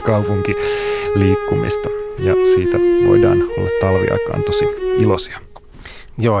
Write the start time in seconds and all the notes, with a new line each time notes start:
0.00 G#4
2.19 F#4
2.62 F4
3.49 A#4
4.33 G#4
4.77 F#4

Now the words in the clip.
kaupunkiliikkumista ja siitä voidaan olla talviaikaan tosi iloisia. Joo,